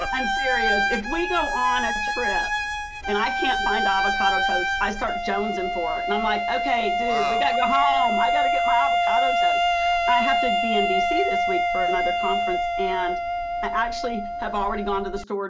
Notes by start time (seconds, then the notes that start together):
0.00 G5
1.04 G#5
3.02 G5
5.07 F5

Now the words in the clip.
I'm serious. If we go on a trip and I can't find avocado toast, I start jonesing for it. And I'm like, okay, dude, Wow. we got to go home. I got to get my avocado toast. I have to be in DC this week for another conference. And I actually have already gone to the store